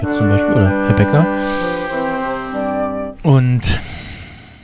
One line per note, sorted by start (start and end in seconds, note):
0.00 0.62 D3
0.00 1.89 D4
0.00 0.63 F#4
0.00 0.67 D5
0.63 1.58 G3
0.63 3.13 G4
0.63 1.87 B4
1.58 1.89 F3
1.87 2.20 E3
1.87 3.16 C4
1.87 2.50 C5
2.21 2.51 C3
2.51 3.13 G2
2.51 3.15 D5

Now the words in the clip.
jetzt zum Beispiel oder Herr Becker. Und